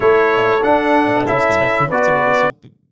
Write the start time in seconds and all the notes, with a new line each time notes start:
0.00 A3 E4 A4 C#5
0.62 D4 F#5
1.26 C#4 E4 E5
1.88 B3 F#4 B4 D5